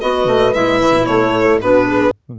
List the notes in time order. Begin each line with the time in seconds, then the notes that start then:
0.00 B3 F#4 B4 D#5
0.26 A3
0.53 G#3 E4 E5
0.80 E3
1.05 A3 A4 C#5
1.61 B3 D4 F#4 B4
1.86 G#4